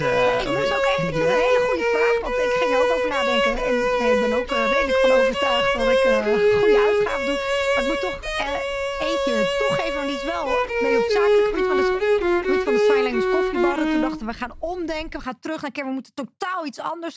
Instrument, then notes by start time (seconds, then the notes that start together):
violin
0.00 B4
0.45 C#5
1.12 B4
1.77 A#4
2.25 B4
3.10 C#5
3.56 B4
4.48 C#5
4.87 C5
5.33 C#5
5.78 C5
6.23 G#4
7.07 C#5
8.22 D#5
8.46 C#5
10.45 B4
10.68 A#4
11.09 G#4
11.55 F#4
11.99 G#4
12.21 F4
12.43 F#4
12.65 G#4
13.12 F#4
13.54 F4
13.74 D#4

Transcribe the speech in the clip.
Uh, ja, ik moest ook echt. Ik vind het een hele goede vraag, want ik ging er ook over nadenken. En nee, ik ben ook uh, redelijk van overtuigd dat ik uh, goede uitgaven doe. Maar ik moet toch eentje toegeven, want die is wel mee op zakelijk gebied. Maar dat is op het gebied van de sign language koffiebarren. Toen dachten we, we gaan omdenken, we gaan terug naar we moeten totaal iets anders